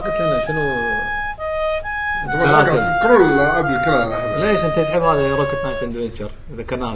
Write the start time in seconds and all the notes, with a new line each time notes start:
0.00 D#5
0.45 G#5
1.37 D#5
1.82 G#5
2.26 F#5
2.75 F5
3.18 F#5
3.62 F5
4.08 D#5
5.00 C#5